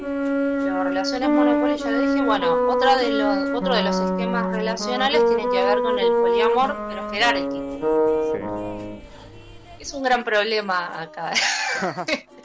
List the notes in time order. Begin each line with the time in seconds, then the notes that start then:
0.00 C#4
1.21 D4
1.78 C#4
2.38 B3
2.99 C#4
3.60 F#3
4.78 G#3
5.11 A#3
5.40 B3
5.99 A#3
6.61 G#3
7.18 C#3
7.79 D#3
8.38 G#2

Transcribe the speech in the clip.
ejemplo, relaciones monopolio, ya le dije, bueno, otra de los, otro de los esquemas relacionales tiene que ver con el poliamor, pero jerárquico. Sí. Es un gran problema acá.